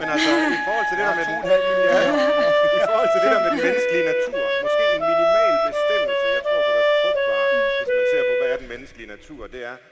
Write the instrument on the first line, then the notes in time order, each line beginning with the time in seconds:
clarinet
0.00 G#5
1.43 C#5
2.12 D5
2.84 E5
3.57 B4
4.32 C#5
4.64 D5
5.00 E5
5.72 D5
6.06 C#5
6.44 D5
7.15 C#5
7.86 B4